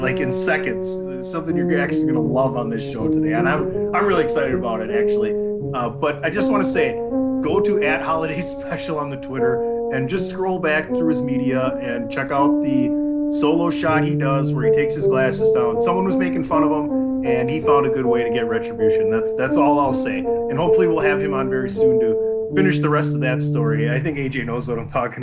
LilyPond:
\new Staff \with { instrumentName = "tuba" } { \time 4/4 \tempo 4 = 80 fis2 f8 dis8 cis4 | dis8 f16 fis16 gis8 ais8 fis8 gis4 cis8~ | cis8 c'8 ais8 c'8 gis8 cis'4.~ | cis'8 ais4 fis4 b4 cis'8~ |
cis'8 d'2 d4 a8 | g8 a8 ais8 c'8 d'8 c'8 ais8 a8 | ais4 a4 d'8 c'8 ais8 a8 | g4 a4 d2 | }